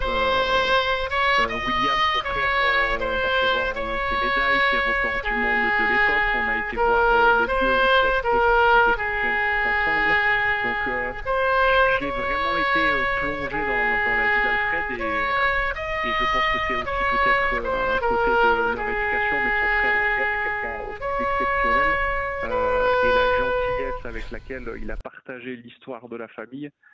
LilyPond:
\new Staff \with { instrumentName = "oboe" } { \time 4/4 \tempo 4 = 80 c''4. cis''8 dis''4 cis''4 | c''4 cis''2 gis'4~ | gis'4 ais'4 c''4 ais'4 | gis'2. c''4 |
cis''2 gis'2 | cis''4 dis''4. cis''4 c''8 | ais'4 gis'2. | cis''2 b'2 | }